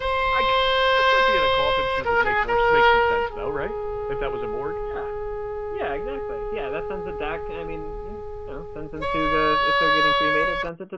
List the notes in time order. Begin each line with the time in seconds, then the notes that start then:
0.00 C5
2.04 A#4
2.24 G#4
2.47 A#4
3.30 G#4
9.00 C#5